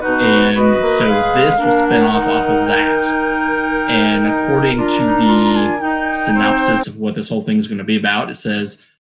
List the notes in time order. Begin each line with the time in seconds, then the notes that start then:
0.00 B2 D#4 F#4 B4
0.52 B3 F#4 B4 D#5
0.81 A#3
1.07 G#3 G#4 F5
1.57 A#3 D4 A#4
1.86 F#5
2.10 D#3 D#4
2.64 G5
4.21 D#4
4.75 D4 F4 A#5
5.04 D#4
5.25 F4
5.55 G#5
5.79 D#4 G5
6.34 C4 C5